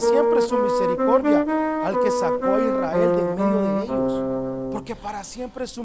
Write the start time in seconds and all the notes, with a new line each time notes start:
0.00 A#3
0.49 B3
0.96 C4
1.23 D4
1.46 D#4
1.91 B3
2.40 C4
2.91 F3
3.37 G3
3.86 C3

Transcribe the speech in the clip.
siempre su misericordia. Al que sacó a Israel de en medio de ellos, porque para siempre su